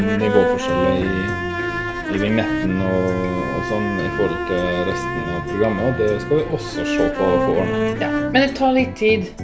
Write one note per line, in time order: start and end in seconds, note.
0.00 0.20 A3
0.20 0.60 B3
0.60 1.01 C4
1.04 2.04 F4
2.04 2.14 D#4
2.17 2.27 D4
2.28 2.68 D#4
2.68 6.72 F4
6.73 7.14 D4
7.14 7.54 C4
7.54 7.96 A3
7.97 8.39 D4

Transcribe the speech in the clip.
nivåforskjeller i, i vignetten og, og sånn i forhold til resten av programmet, og det skal vi også se på å få ordna. ja. Men det tar litt tid.